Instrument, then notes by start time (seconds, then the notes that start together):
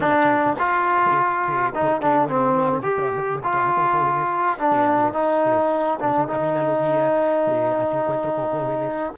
trombone
0.00 D4
0.58 F4
1.74 D#4
2.01 D4
2.28 C4
2.82 G4
3.43 F4
4.58 D4
5.13 D#4
6.00 D4
6.28 D#4